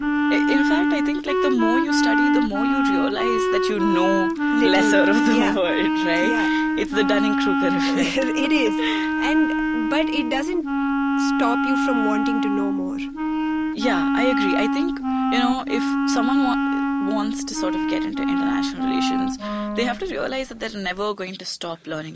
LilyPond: \new Staff \with { instrumentName = "clarinet" } { \time 4/4 \tempo 4 = 96 d'2 fis'8 e'8 d'4 | cis'4 fis'4 e'4 d'4~ | d'4 dis'2 cis'4~ | cis'4 dis'2.~ |
dis'4 cis'2.~ | cis'4 dis'4 cis'2 | c'4 cis'2. | dis'4 cis'4 c'4 gis4 | }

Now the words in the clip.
In fact, I think like the more you study, the more you realize that you know Little, lesser of the yeah. world, right? Yeah. It's the Dunning-Kruger effect. it is. And but it doesn't stop you from wanting to know more. Yeah, I agree. I think, you know, if someone wa- wants to sort of get into international relations, they have to realize that they're never going to stop learning.